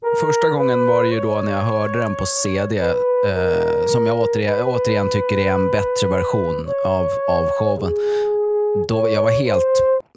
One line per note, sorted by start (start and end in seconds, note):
0.02 0.56 A#4
0.56 1.11 B4
1.11 2.77 C#5
2.78 3.33 B4
3.33 4.44 A#4
4.44 6.65 B4
6.65 7.76 C#5
7.77 8.88 G#4
8.88 9.44 C#5
9.45 10.01 C5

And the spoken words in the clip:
första gången var det ju då när jag hörde den på CD, eh, som jag återigen, återigen tycker är en bättre version av, av showen. Då, jag var helt